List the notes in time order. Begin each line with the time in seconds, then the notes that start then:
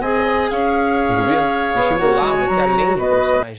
0.00 C4 G#4 D#5 G#5
0.50 C#4 C#5 F5
1.75 B3
1.97 A#3 F#4 F#5
2.20 G#3 G#5
2.47 F#3 A#5
2.97 B3 B4 D#5